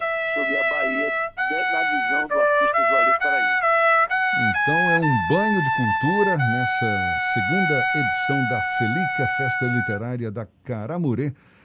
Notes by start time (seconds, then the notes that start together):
0.00 E5
1.37 F#5
2.29 D5
2.73 E5
3.19 F#5
3.61 E5
4.09 F#5
4.54 G#5
5.01 A5
6.38 F#5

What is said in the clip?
sobre a Bahia na visão do artista Juarez Paraíso. Então é um banho de cultura nessa segunda edição da Felica Festa Literária da Caramurê.